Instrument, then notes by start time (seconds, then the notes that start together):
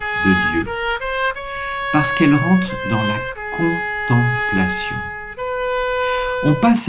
oboe
0.00 G#4
0.66 A#4
1.00 C5
1.34 C#5
2.68 C5
3.35 G#4
5.37 B4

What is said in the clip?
de Dieu parce qu'elle rentre dans la contemplation. On passe